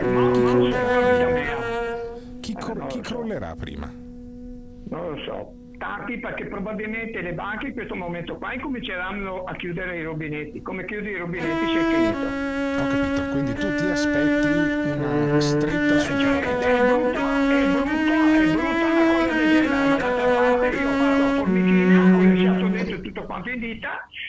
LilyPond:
\new Staff \with { instrumentName = "cello" } { \time 4/4 \tempo 4 = 84 b,4 b4 ais4 b4~ | b1~ | b1~ | b1 |
e'4 cis'2 d'4~ | d'4 d4 d'8 cis'8 b4 | cis'4 dis'4 e'4 dis'8 cis'8 | b4 cis'4 fis2 | }